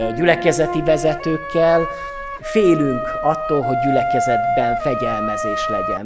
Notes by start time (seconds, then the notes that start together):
0.00 F4
1.18 C#5
2.41 D#5
3.61 F5
4.79 D#5